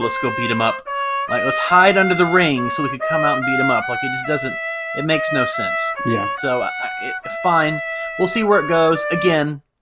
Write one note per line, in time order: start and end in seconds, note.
0.00 0.84 C5
0.85 1.27 C#5
1.27 1.67 D#5
1.67 2.52 F5
2.55 2.98 C#5
3.00 3.41 D#5
3.41 3.81 F5
3.81 4.24 F#5
4.24 5.09 E5
5.11 5.52 D#5
5.52 5.95 E5
5.95 6.37 C#5
6.37 7.22 F#5
7.23 8.50 E5
8.50 8.92 C#5
8.94 9.35 D5